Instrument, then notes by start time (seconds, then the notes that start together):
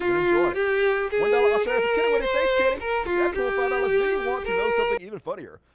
violin
0.00 F4
0.54 G4
1.10 G#4
1.66 A#4
2.20 C5
2.80 A#4
3.05 F4
3.34 G4
4.44 A#4